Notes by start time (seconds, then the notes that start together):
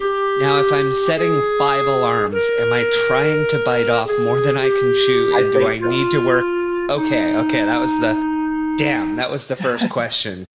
0.00 G4
1.16 G#4
2.31 A#4
4.05 G#4
4.60 G4
5.80 F4
6.93 D#4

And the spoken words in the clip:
Now, if I'm setting five alarms, am I trying to bite off more than I can chew? And I do I so. need to work? Okay, okay. That was the damn. That was the first question.